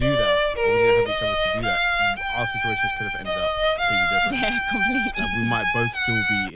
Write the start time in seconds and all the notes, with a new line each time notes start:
0.01 D5
0.55 A#4
1.05 D#5
1.62 F5
2.16 G5
3.25 D#5
3.78 F5
4.31 G5
5.14 G#5
5.93 F#5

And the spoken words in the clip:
do that, or we didn't have each other to do that, our situations could have ended up completely different. yeah, completely. and we might both still be